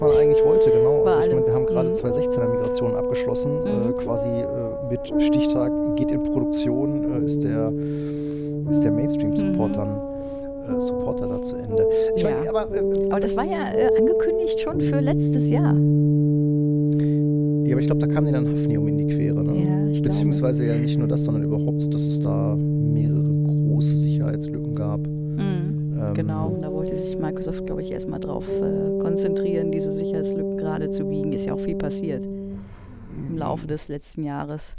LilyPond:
\new Staff \with { instrumentName = "tuba" } { \time 4/4 \tempo 4 = 59 a2 b2 | cis'4 d'2 d4~ | d8 d'4 cis'4 b4 a8~ | a8 g4 a4 d4.~ |
d1~ | d1~ | d2 fis2 | g1 | }